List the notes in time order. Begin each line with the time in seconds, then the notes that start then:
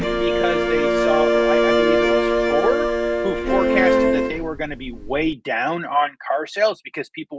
0.00 A#3 F4 D5
3.44 A3 C4 C5